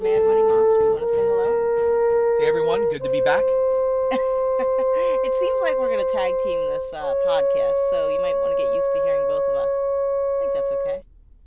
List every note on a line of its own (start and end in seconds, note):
0.00 0.98 A4
0.98 2.98 A#4
3.00 7.00 C5
7.00 11.00 C#5